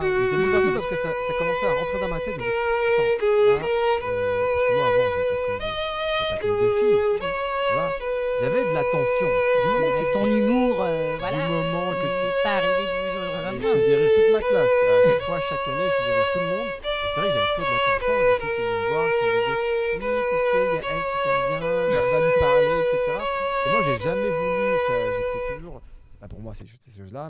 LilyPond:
\new Staff \with { instrumentName = "violin" } { \time 4/4 \tempo 4 = 75 fis'4 b'2 ais'4 | gis'8 ais'8 b'2 dis''4 | gis'4 cis''4 b'2~ | b'2 cis''2~ |
cis''4 a'4 b'4 cis''4~ | cis''4 d''4 cis''8 b'8 ais'4~ | ais'4 b'4 cis''4 b'4~ | b'4 cis''4 b'2 | }